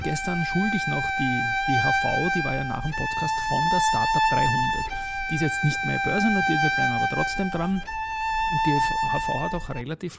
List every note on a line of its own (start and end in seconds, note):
0.00 2.92 G5
2.92 4.88 A5
4.90 7.85 G5
7.86 9.81 A5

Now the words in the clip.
gestern schuldig noch die, die HV, die war ja nach dem Podcast von der Startup 300. Die ist jetzt nicht mehr börsennotiert, wir bleiben aber trotzdem dran. Und die HV hat auch relativ